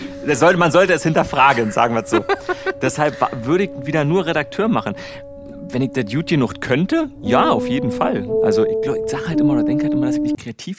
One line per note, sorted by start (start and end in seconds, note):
0.00 7.24 C#4
7.25 8.26 B3
8.26 9.30 A3
9.32 10.35 D4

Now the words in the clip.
Sollte, man sollte es hinterfragen, sagen wir so. Deshalb würde ich wieder nur Redakteur machen. Wenn ich das gut genug könnte, ja, auf jeden Fall. Also ich, glaub, ich sage halt immer oder denke halt immer, dass ich nicht kreativ